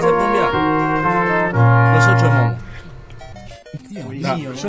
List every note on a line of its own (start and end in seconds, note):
0.00 0.51 A#3
0.00 0.52 F4
0.00 1.02 A#4
0.00 0.52 C#5
0.52 1.03 D#3
0.52 1.01 F#4
0.52 1.52 C5
1.01 1.53 F3
1.01 1.27 F4
1.01 1.54 A4
1.28 1.51 D#4
1.51 2.55 A#2
1.51 2.53 C#4
1.51 2.56 F4
1.51 2.53 A#4